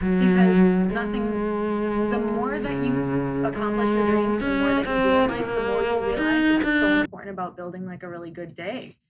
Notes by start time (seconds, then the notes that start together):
0.01 F#3
0.91 G#3
2.65 C#3
3.55 G#3
4.40 C#4
4.85 C4
5.29 A#3
6.17 D#4
6.63 D4